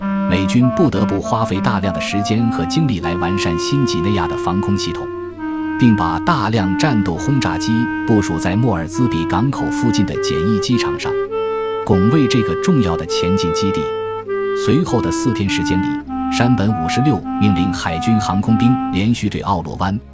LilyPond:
\new Staff \with { instrumentName = "clarinet" } { \time 4/4 \tempo 4 = 101 g4 a8 g8 a8 g8 a8 ais8 | c'4 f'2.~ | f'4 dis'2 d'4 | dis'2. e'4 |
d'4 g'4 f'8 g'8 a'4 | g'2 a'2 | g'4 e'4 d'4 c'4 | b4 c'4 b4 c'4 | }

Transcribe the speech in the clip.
美军不得不花费大量的时间和精力来完善新几内亚的防空系统。并把大量战斗轰炸机部署在莫尔兹比港口附近的简易机场上，拱卫这个重要的前进基地。随后的四天时间里，山本五十六命令海军航空兵连续对奥罗湾、